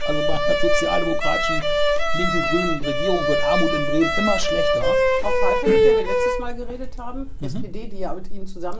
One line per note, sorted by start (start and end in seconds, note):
0.00 1.20 D5
1.20 1.60 E5
1.61 1.98 D5
1.98 2.79 E5
2.82 4.01 D5
4.01 4.41 E5
4.43 4.81 D5
4.81 5.21 C5
5.24 5.64 B4
5.64 6.04 A4
6.05 6.45 B4